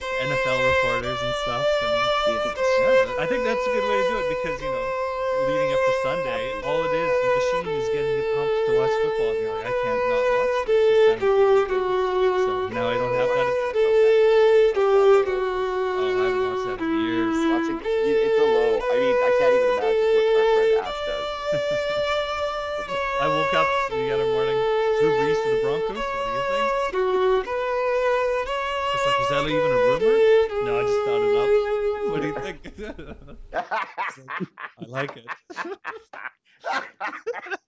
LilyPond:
\new Staff \with { instrumentName = "violin" } { \time 4/4 \tempo 4 = 59 c''4 d''4. c''8 b'4~ | b'8 c''2 b'4 a'8~ | a'4. b'4 a'8 g'8 fis'8~ | fis'8 b'4 a'4 g'8 fis'4~ |
fis'8 e'4 a'4 b'4 a'8~ | a'8 d''2 cis''4 a'8~ | a'4. cis''4 fis'8 b'4 | cis''4 b'8 a'8 gis'2 | }